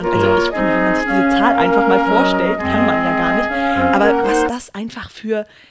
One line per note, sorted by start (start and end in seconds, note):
0.00 0.51 A#3
0.00 0.52 F4
0.00 0.51 A#4
0.00 0.50 C#5
0.50 1.05 C4
0.50 1.03 D#4
0.50 1.54 G#4
0.50 1.01 D#5
1.03 2.57 C#4
1.03 1.57 C#4
1.03 2.08 F5
1.55 2.06 A#3
1.55 2.58 A#4
2.06 2.57 F#3
2.06 3.49 D#5
2.58 3.47 G#3
2.58 3.49 C4
2.58 3.99 G#4
3.49 3.74 C#4
3.49 4.23 C#4
3.49 3.98 F5
3.75 4.00 C4
3.98 4.49 A#3
3.98 4.23 A#4
3.98 4.49 F#5
4.23 4.48 D#4
4.23 4.48 C5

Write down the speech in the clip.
Und also ja. ich finde, wenn man sich diese Zahl einfach mal vorstellt, kann man ja gar nicht. Aber was das einfach für